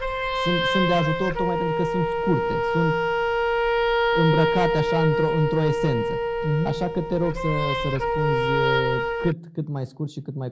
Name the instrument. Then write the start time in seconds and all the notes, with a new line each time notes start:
oboe
0.00 C5
1.35 A#4
7.35 C5
7.99 A#4